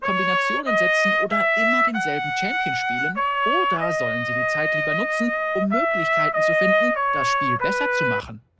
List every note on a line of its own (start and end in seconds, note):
0.02 0.65 C#5
0.65 1.28 D#5
1.29 1.93 E5
1.93 3.15 F#5
3.15 3.78 C#5
3.80 5.69 D#5
5.70 6.33 E5
6.33 6.95 D#5
6.95 7.58 C#5
7.60 8.20 B4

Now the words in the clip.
Kombinationen setzen oder immer denselben Champion spielen? Oder sollen sie die Zeit lieber nutzen, um Möglichkeiten zu finden, das Spiel besser zu machen?